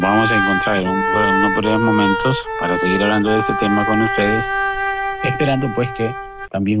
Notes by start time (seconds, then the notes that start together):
0.00 G4
0.83 A4
1.62 A#4
2.44 A4
3.25 G4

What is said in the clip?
vamos a encontrar en, unos breves momentos para seguir hablando de este tema con ustedes, esperando pues que también